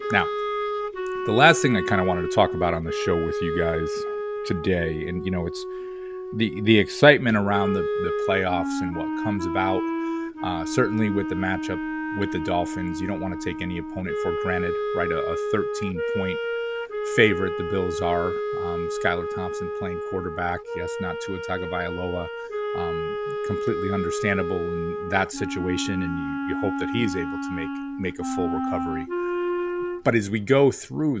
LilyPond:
\new Staff \with { instrumentName = "clarinet" } { \time 4/4 \tempo 4 = 64 gis'4 fis'2 gis'4~ | gis'4 fis'2. | gis'4 cis'8 dis'8 e'4 dis'4~ | dis'2. gis'4~ |
gis'4 ais'4 gis'2~ | gis'2 ais'2 | gis'2. cis'4~ | cis'2 c'4 f'4 | }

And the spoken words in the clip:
Now, the last thing I kind of wanted to talk about on the show with you guys today, and you know, it's the the excitement around the the playoffs and what comes about. Uh, certainly with the matchup with the Dolphins. You don't want to take any opponent for granted, right? A, a 13 point favorite, the Bills are. Um, Skylar Thompson playing quarterback. Yes, not Tua Tagovailoa. Um, completely understandable in that situation, and you, you hope that he's able to make make a full recovery. But as we go through